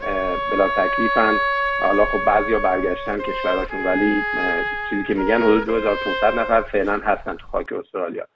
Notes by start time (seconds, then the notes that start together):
0.00 C#5
3.18 C5
3.69 G#4
5.16 A#4
5.67 C5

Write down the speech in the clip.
بلا تکلیفن. حالا خب بعضیا برگشتن کشورهاشون ولی چیزی که میگن حدود 2500 نفر فعلا هستن تو خاک استرالیا.